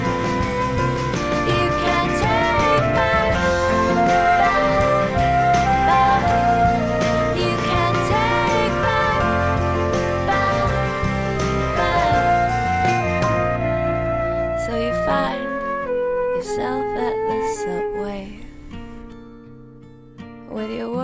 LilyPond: \new Staff \with { instrumentName = "flute" } { \time 4/4 \tempo 4 = 106 b'2 d''2 | e''8 d''8 e''4 c''4 f''4 | d''4 f''4 g''4 f''4 | dis''4 d''2.~ |
d''1 | dis''4 f''4 fis''4 dis''4 | e''2 dis''4 cis''4 | b'4 gis'4 a'4 gis'4 | }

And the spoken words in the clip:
You can't take back, back, back. You can't take back, back, back. So you find yourself at the subway